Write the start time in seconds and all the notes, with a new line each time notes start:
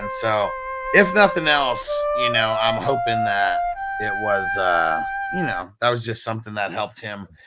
0.00 C5
1.87 D5
2.33 E5
2.82 F5
3.75 G5